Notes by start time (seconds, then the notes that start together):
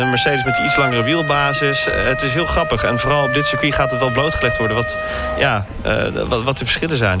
0.00 G5
0.45 F5
0.90 D#5
2.76 D5
3.70 D#5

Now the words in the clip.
Een Mercedes met die iets langere wielbasis. Eh, het is heel grappig. En vooral op dit circuit gaat het wel blootgelegd worden... wat, ja, eh, wat, wat de verschillen zijn.